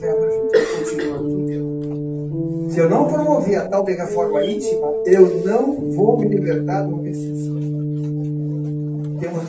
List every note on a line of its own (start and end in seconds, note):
0.00 1.15 A3
1.16 2.30 D3
2.30 3.45 E3
3.46 4.04 F#3
4.05 4.60 G#3
4.60 5.76 A3
5.77 9.24 D3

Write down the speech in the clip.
leva junto. E continua tudo. Se eu não promover a tal de reforma íntima, eu não vou me libertar do obsessor. Temos